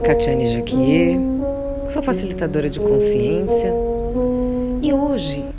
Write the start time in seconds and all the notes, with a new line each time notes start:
0.00 A#3
0.71 C4
1.38 C#4
2.07 F#3
2.77 G#3
3.46 A#3
4.13 B3
4.85 C#4